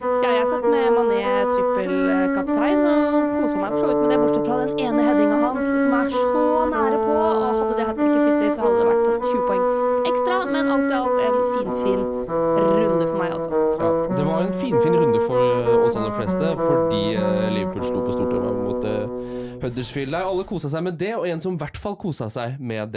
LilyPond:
\new Staff \with { instrumentName = "bassoon" } { \time 4/4 \tempo 4 = 98 b4 ais4 b4 cis'4 | d'2 d2 | d'4 cis'4 b4 a4~ | a4 d'4 ais4 b4~ |
b4 cis'4 b4 b,4 | e2 dis8 e8 fis4 | ais4 b8 ais8 gis8 fis8 e4 | fis4 b,2. | }